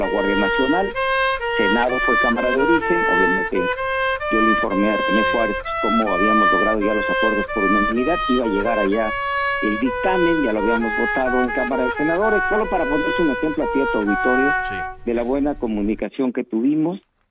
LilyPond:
\new Staff \with { instrumentName = "oboe" } { \time 4/4 \tempo 4 = 128 ais'2 c''4 ais'4 | d''4 c''8 ais'8 a'4. b'8 | c''4 d''4 c''2 | e''4 d''4. c''4. |
d''4 dis''4 ais'8 c''8 cis''4~ | cis''4 b'4. ais'8 gis'4 | fis'8 gis'8 ais'8 gis'8 fis'4 b'4~ | b'4 ais'4 fis'2 | }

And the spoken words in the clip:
la Guardia Nacional, Senado fue Cámara de Origen, obviamente yo le informé a René sí. Juárez pues, cómo habíamos logrado ya los acuerdos por unanimidad, iba a llegar allá el dictamen, ya lo habíamos votado en Cámara de Senadores, solo para ponerte un ejemplo a ti, a tu auditorio, sí. de la buena comunicación que tuvimos.